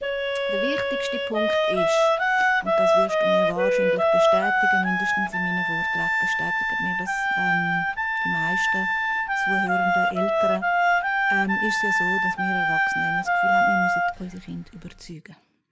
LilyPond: \new Staff \with { instrumentName = "clarinet" } { \time 4/4 \tempo 4 = 136 cis''2. dis''4 | e''4 fis''4 e''4 dis''4 | b'4 e''4 fis''4 gis''4 | a''1 |
g''2 a''2~ | a''4 g''4 f''4 e''4 | f''4 g''4 a''2 | g''2 f''2 | }